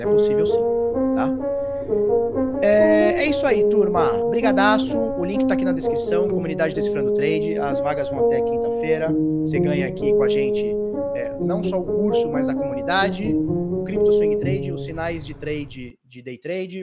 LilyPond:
\new Staff \with { instrumentName = "tuba" } { \time 4/4 \tempo 4 = 129 gis4 ais4 c'4 cis'4 | gis8 ais8 c'8 cis'8 dis'8 f'8 cis'8 gis8~ | gis8 ais4 c'4 cis'4 c'8~ | c'8 ais8 gis8 fis4 gis4.~ |
gis8 cis'4 ais2 dis8~ | dis8 f8 fis8 gis2 cis'8~ | cis'8 f8 fis8 gis8 ais8 c'8 cis'4 | fis8 dis8 f8 fis8 gis4 cis4 | }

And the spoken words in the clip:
É possível sim, tá? É, é, isso aí, turma. Brigadaço. O link tá aqui na descrição. Comunidade Decifrando Trade. As vagas vão até quinta-feira. Você ganha aqui com a gente é, não só o curso, mas a comunidade, o Crypto Swing Trade, os sinais de trade de day trade.